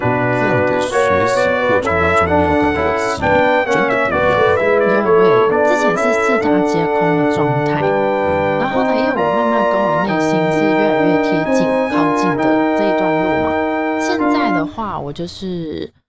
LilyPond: <<
  \new Staff \with { instrumentName = "trumpet" } { \time 4/4 \tempo 4 = 131 b'2 cis''4 d''4 | e''4 fis''2 g''4 | fis''8 e''8 d''4 e''8 d''8 cis''4 | d''4 e''4 fis''2~ |
fis''4 g''2. | ais''2 g''2~ | g''4 gis''2 g''4~ | g''2. f''4 | }
  \new Staff \with { instrumentName = "horn" } { \time 4/4 fis'2 cis''4. b'8 | a'2. b'4 | cis''4 b'2 a'4~ | a'8 gis'8 a'2.~ |
a'4 b'2 c''4 | d''2 ais'2~ | ais'4 c''4 ais'2~ | ais'1 | }
  \new Staff \with { instrumentName = "trombone" } { \time 4/4 d'2 fis'2 | e'4 d'4 e'4 d'4 | cis'4 fis'4 e'2 | d'4 e'4 d'2~ |
d'2. dis'4 | f'2 dis'2~ | dis'2 f'4 dis'4~ | dis'2. f'4 | }
  \new Staff \with { instrumentName = "tuba" } { \time 4/4 b,4 b4 ais4 b4 | cis'4 d'4 cis'4 b4 | ais4 b8 a8 gis4 a4 | b4 cis'4 d'2 |
d4 g2 c'4 | ais2 dis4 dis'4 | d'4 c'4 d'4 dis'4~ | dis'2. d'4 | }
>>